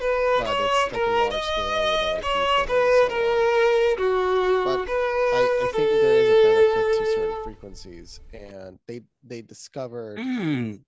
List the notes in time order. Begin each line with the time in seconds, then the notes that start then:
0.00 B4
0.45 C#5
0.93 A#4
1.30 D#5
2.22 C#5
2.68 B4
3.09 A#4
3.97 F#4
4.87 B4
5.72 A4